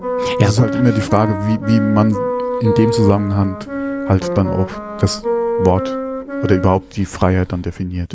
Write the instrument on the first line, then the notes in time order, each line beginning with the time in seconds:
bassoon
0.00 B3
0.56 C#4
1.07 D#4
1.60 C#4
2.11 B3
2.62 A#3
3.13 G#3
3.65 C#4
4.20 F3
4.42 F#3
4.71 G#3
5.22 A#3
5.73 C4
6.26 C#4